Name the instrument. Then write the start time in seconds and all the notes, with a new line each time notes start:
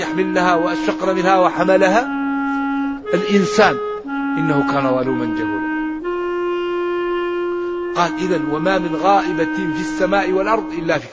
clarinet
0.00 D#4
1.00 E4
1.50 D#4
1.99 C#4
3.02 G#4
4.03 C#4
5.01 D#4
6.00 F4
8.00 D#4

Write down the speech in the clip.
يحملنها وأشفقن منها وحملها الإنسان. إنه كان ظلوما جهولا. قال إذا وما من غائبة في السماء والأرض إلا في